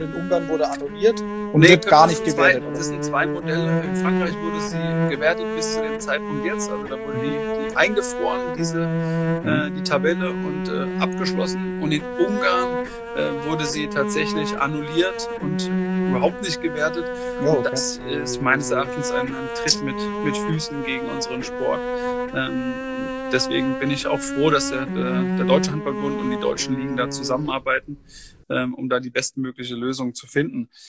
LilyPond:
\new Staff \with { instrumentName = "cello" } { \time 4/4 \tempo 4 = 70 cis'4 gis4 a4 d4 | e8 fis8 gis8 e8 a4 gis4 | a4 b4 e4 fis4~ | fis2 b4 ais4 |
gis4 ais4 fis4 b4~ | b4 b,4 b8 ais8 gis4 | ais4 b4 c'2 | cis'4 fis4 gis4 cis4 | }